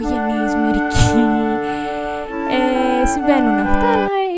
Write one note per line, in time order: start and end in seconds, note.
0.00 2.27 D4
0.00 0.92 D4
0.00 3.63 A4
0.00 2.26 F#5
0.92 1.83 D3
1.83 2.28 D4
2.26 3.19 C#4
2.26 2.49 E4
2.26 2.72 A5
2.49 2.72 D4
2.72 3.18 E4
2.72 3.18 G5
3.18 4.08 D4
3.18 3.66 D4
3.18 3.64 F#5
3.63 4.08 G3
3.63 4.08 B4
3.63 4.08 G5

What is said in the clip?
γενείς μερικοί. Ε, συμβαίνουν αυτά, αλλά